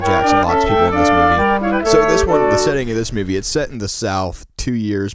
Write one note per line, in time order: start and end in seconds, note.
0.00 0.23 E4
0.00 0.46 A#4
0.00 0.21 C#5
0.00 0.44 G5
0.21 0.46 D4
0.21 0.44 D5
0.44 0.68 C#4
0.44 1.36 A4
0.44 0.91 E5
0.44 0.66 A5
0.67 0.91 A3
0.67 0.90 G5
0.91 1.36 D4
0.91 1.59 D5
0.91 1.37 F5
1.36 1.81 G3
1.36 1.59 A#4
1.36 1.60 G5
1.60 1.83 E4
1.60 1.71 C#5
1.60 1.71 F5
1.71 1.82 B4
1.71 1.79 G5
1.79 2.26 A3
1.79 2.05 A4
1.79 2.27 C#5
1.79 2.25 E5
2.07 2.28 G4
2.26 2.72 D3
2.26 2.73 F#4
2.26 2.72 A4
2.26 2.75 D5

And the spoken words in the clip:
Jackson. Lots of people in this movie. So this one, the setting of this movie, it's set in the South, two years